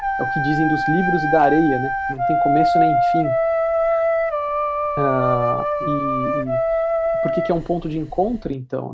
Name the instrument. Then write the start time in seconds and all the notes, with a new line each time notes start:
flute
0.00 G5
2.17 F5
3.23 E5
4.30 D5
6.45 E5